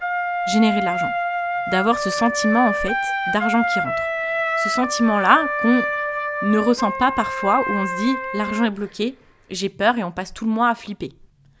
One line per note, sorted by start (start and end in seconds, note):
0.00 1.91 F5
1.91 2.87 D5
2.87 3.36 G5
3.39 3.85 F5
3.85 4.81 E5
4.81 6.75 D5
6.77 8.71 C5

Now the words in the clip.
générer de l'argent. D'avoir ce sentiment en fait d'argent qui rentre. Ce sentiment-là qu'on ne ressent pas parfois où on se dit l'argent est bloqué, j'ai peur et on passe tout le mois à flipper.